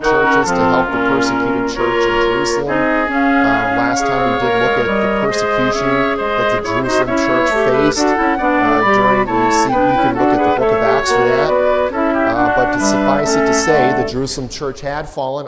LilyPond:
<<
  \new Staff \with { instrumentName = "flute" } { \time 4/4 \tempo 4 = 136 ais'4 a'4 ais'2 | cis''2 dis''4 f''4~ | f''2. dis''4~ | dis''4 e''4 dis''4 cis''8 dis''8 |
e''2 fis''2 | b''4 a''4 g''4 fis''4 | e''4 fis''8 e''8 d''4 e''4 | fis''4 e''2 fis''4 | }
  \new Staff \with { instrumentName = "oboe" } { \time 4/4 fis'4 f'2. | ais'2 gis'2~ | gis'4 cis''2. | c''4 cis''4 c''4 cis''8 c''8 |
cis''4. b'8 a'4 d''4~ | d''4 cis''4 b'4 a'8 b'8 | cis''2 b'4 a'8 g'8 | fis'4 b'4 a'2 | }
  \new Staff \with { instrumentName = "clarinet" } { \time 4/4 dis'8 cis'8 c'4 cis'2 | f'2 dis'4 cis'4~ | cis'4 gis'4 ais'2 | gis'2.~ gis'8 fis'8 |
e'4 g'4 fis'8 e'8 d'4 | g'8 fis'8 e'4 d'8 e'8 fis'8 gis'8 | a'8 g'8 fis'2 e'4 | d'2 cis'4 a4 | }
  \new Staff \with { instrumentName = "bassoon" } { \time 4/4 dis4 f4 ais,2 | ais2 c'4 cis'4~ | cis'4. c'8 ais8 gis8 g4 | gis4 cis'4 gis4 e'8 dis'8 |
cis'8 b8 a4 d'8 cis'8 b8 a8 | g4 a4 b8 cis'8 d'4 | a4 ais4 b4 cis'4 | d'4 g4 a4 d4 | }
>>